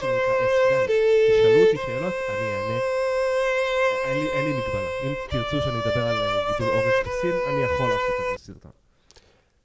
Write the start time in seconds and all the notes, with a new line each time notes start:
0.00 C5
0.87 A4
1.75 C5
5.30 D5
6.59 C5
7.04 B4